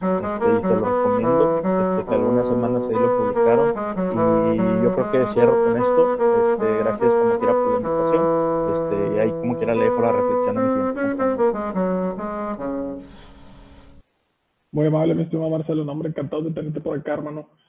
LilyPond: \new Staff \with { instrumentName = "bassoon" } { \time 4/4 \tempo 4 = 148 fis8 gis8 ais8 fis8 b4 e4 | fis4 b,2~ b,16 b8.~ | b16 ais4 gis8 fis8 e4 fis8.~ | fis16 gis4 ais4 b4 ais8.~ |
ais16 gis4 ais4 b4 e8.~ | e1 | b2 c'4 cis'8 c'8 | ais8 gis8 fis4 gis4 cis4 | }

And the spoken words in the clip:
este, y se lo recomiendo, este, que algunas semanas ahí lo publicaron. Y yo creo que cierro con esto. Este, gracias como quiera por la invitación. Este, y ahí como quiera le dejo la reflexión a mi siguiente compañero. Muy amable, mi estimado Marcelo, nombre encantado de tenerte por acá, hermano.